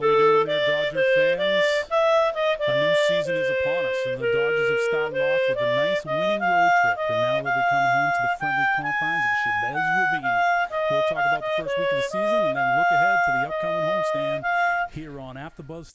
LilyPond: \new Staff \with { instrumentName = "clarinet" } { \time 4/4 \tempo 4 = 129 a'4 d''4 c''4 d''4 | e''4 dis''8 d''4. c''4~ | c''4 ais'2 c''4 | d''4 dis''8. f''4~ f''16 dis''4 |
f''2 g''4 gis''4~ | gis''4 fis''4 f''4 dis''4 | f''8 dis''8 cis''4 dis''4 f''4~ | f''4 dis''2 f''4 | }